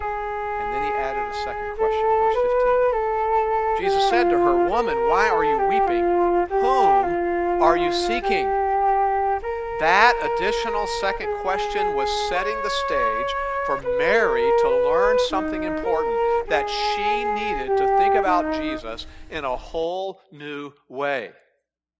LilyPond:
\new Staff \with { instrumentName = "flute" } { \time 4/4 \tempo 4 = 102 gis'2. a'4 | b'4 a'4. g'8 f'4 | ais'4 a'8 g'8 f'4 g'4 | f'2 g'2 |
ais'2. gis'4~ | gis'4 cis''2~ cis''8 b'8 | ais'4 b'4 dis'4 ais'4 | gis'2 g'4 dis'4 | }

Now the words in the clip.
and then he added a second question, verse 15. Jesus said to her, Woman, why are you weeping? Whom are you seeking? That additional second question was setting the stage for Mary to learn something important that she needed to think about Jesus in a whole new way.